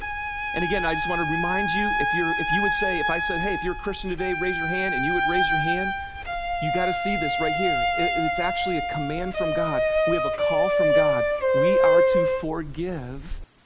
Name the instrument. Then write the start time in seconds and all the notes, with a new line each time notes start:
violin
0.00 G#5
4.17 G5
6.25 F5
9.33 D#5
10.38 D5
11.40 C5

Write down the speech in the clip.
And again, I just want to remind you if, you're, if you would say, if I said, hey, if you're a Christian today, raise your hand, and you would raise your hand, you got to see this right here. It, it's actually a command from God. We have a call from God. We are to forgive,